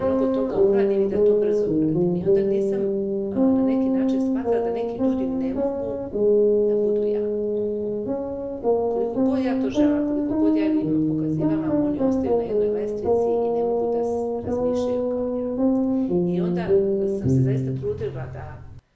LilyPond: \new Staff \with { instrumentName = "tuba" } { \time 4/4 \tempo 4 = 108 c'4 g4 gis4 dis8 f8 | g2 c'2 | ais4 c'4 cis'4 gis4~ | gis2~ gis8 cis'4 ais8~ |
ais8 c'4 d'4 dis'4 dis8~ | dis8 dis'8 d'8 c'8 ais8 gis4 ais8~ | ais2 b2 | c'4 f4 g4 c4 | }